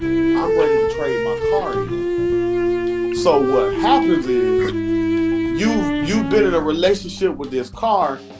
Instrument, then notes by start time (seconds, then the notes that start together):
viola
0.00 E4
0.44 A4
0.91 A#4
1.38 A4
1.64 G4
1.88 F4
3.29 G4
3.75 E4
4.24 F#4
4.72 E4
5.63 D4
6.11 C#4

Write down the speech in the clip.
I'm ready to trade my car in. So what happens is you've you've been in a relationship with this car.